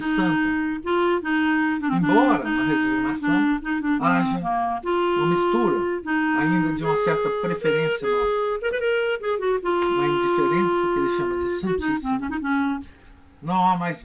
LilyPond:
\new Staff \with { instrumentName = "clarinet" } { \time 4/4 \tempo 4 = 150 dis'2 f'4 dis'4~ | dis'8 d'16 c'16 d'4 dis'2 | d'4 dis'8 d'8 c'4 ais4 | f'2. dis'4~ |
dis'4 gis'2 ais'4 | gis'4. ais'16 b'16 ais'4 gis'8 fis'8 | f'1~ | f'4 fis'8 dis'8 c'8 cis'16 dis'16 cis'4 | }